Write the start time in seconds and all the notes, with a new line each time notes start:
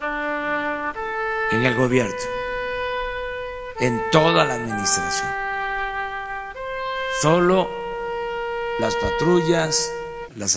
0.00 D4
0.94 A4
1.90 B4
3.75 A4
4.68 G4
6.55 C5
7.50 A#4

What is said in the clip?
en el gobierno, en toda la administración Solo las patrullas, las